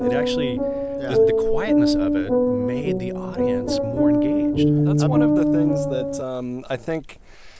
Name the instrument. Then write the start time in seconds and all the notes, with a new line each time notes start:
tuba
0.00 B3
0.56 C#4
1.11 A3
1.67 D4
2.28 B3
2.84 F#3
3.36 B3
3.66 C#4
3.96 D4
4.54 D3
5.12 D4
5.66 C#4